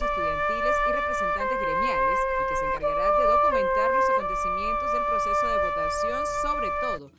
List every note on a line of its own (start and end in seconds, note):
0.00 1.38 D5
1.38 2.78 C5
2.82 3.51 D5
3.51 4.19 C5
4.19 6.98 D5